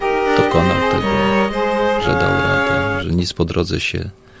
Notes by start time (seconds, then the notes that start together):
0.00 D#4 G4 A#4 D#5
0.25 D4
0.49 C4 C5
0.79 G#4
1.00 G3 A#4 C#5
1.49 G#3 G#4 C5
2.02 C#4 C#5 F5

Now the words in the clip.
dokonał tego, że dał radę, że nic po drodze się